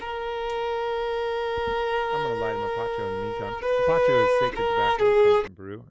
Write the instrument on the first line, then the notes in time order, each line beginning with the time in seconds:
violin
0.00 A#4
3.61 B4
4.55 A#4
4.99 G#4